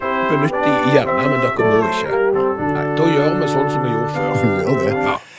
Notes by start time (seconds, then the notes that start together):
0.00 C4 E4 G4 C5
0.49 B3 D4 D5
1.02 C4 E5
1.56 F#3 A3 A4 D5
1.81 C5
2.05 G3 A#3 G4 A#4
2.33 C4 A4
2.56 D3 D4 F#4
4.13 B3 G4 F5
4.63 C4 E5
4.90 D4 F5